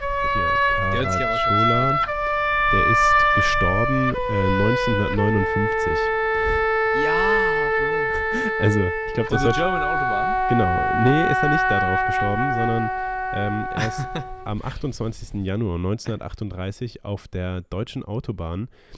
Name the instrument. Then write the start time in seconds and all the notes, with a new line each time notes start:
oboe
0.00 C#5
1.03 E5
2.07 D5
4.13 B4
5.16 A4
9.31 F#4